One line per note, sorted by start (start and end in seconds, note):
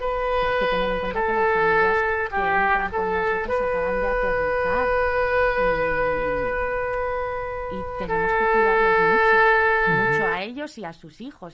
0.00 1.14 B4
1.14 2.29 A4
2.31 2.88 G4
2.92 3.48 A4
3.48 8.08 B4
8.08 10.37 A4